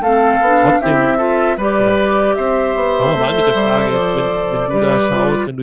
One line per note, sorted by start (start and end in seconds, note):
0.00 0.39 A3
0.00 0.43 C4
0.00 0.79 A4
0.00 0.80 F5
0.40 0.79 B3
0.40 0.81 D4
0.80 1.57 C4
0.80 1.18 E4
0.80 1.17 G4
0.80 1.58 E5
1.17 1.56 F4
1.17 1.56 A4
1.57 2.35 G3
1.57 3.15 G4
1.57 2.35 B4
1.57 2.35 D5
2.35 2.75 C4
2.35 4.69 C5
2.35 3.90 E5
2.75 3.13 B3
3.13 3.52 A3
3.13 4.71 A4
3.53 3.90 G3
3.90 4.68 F3
3.90 5.48 D5
4.69 5.48 G3
4.69 5.10 G4
4.69 5.46 B4
5.11 5.48 F4